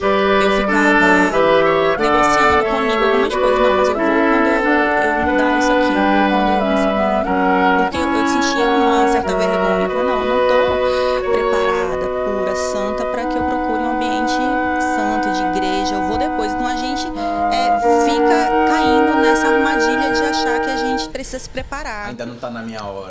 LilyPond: <<
  \new Staff \with { instrumentName = "flute" } { \time 4/4 \tempo 4 = 91 d''2 e''4 fis''4 | e''4 d''4 e''4 fis''4~ | fis''4 g''8 fis''8 e''4 fis''4 | gis''4 fis''4 e''4 dis''4~ |
dis''4 cis''4 dis''2 | fis''1~ | fis''2 f''4. fis''8~ | fis''4 g''2. | }
  \new Staff \with { instrumentName = "oboe" } { \time 4/4 b'4 a'4 b'8 cis''8 d''4 | cis''4 b'4 a'2 | b'2. ais'4 | cis''2 ais'4 b'4~ |
b'4 cis''4 b'2~ | b'1~ | b'2. ais'4~ | ais'1 | }
  \new Staff \with { instrumentName = "clarinet" } { \time 4/4 g'4 d'4 g'4 a'4~ | a'8 g'8 fis'4 e'4 d'4~ | d'2 cis'8 b8 cis'4 | e'4 cis'4 fis'2~ |
fis'1 | dis'1~ | dis'2. d'4 | dis'1 | }
  \new Staff \with { instrumentName = "bassoon" } { \time 4/4 g4. fis8 e4 d4 | a4 b4 cis'4 d'4 | b4 g2 fis4 | cis'4 ais4 fis4 b4~ |
b4 ais4 b2~ | b1~ | b2 gis4 ais4 | dis1 | }
>>